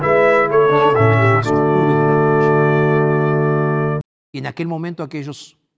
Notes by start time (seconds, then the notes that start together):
0.00 G#3 E4 B4 E5
0.49 A3 A4 C#5
0.69 D4
0.95 A2 C#4 E5
1.17 G4
1.42 D3 A3 F#4 D5